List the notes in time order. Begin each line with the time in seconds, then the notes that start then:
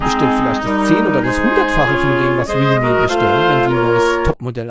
0.00 G#3 C4 D#4 G#4
0.62 G3 D#4 A#4
1.21 G#3 G#4 C5
1.83 C#3 F4 C#5
2.46 G#3 G#4 C5 D#5
2.81 F#4 A#4
3.07 A3 F4 C5 F5
3.69 A#3 A#4 C#5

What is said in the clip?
bestellt vielleicht das 10 oder das 100-fache von dem, was Realme bestellt, wenn die ein neues Topmodell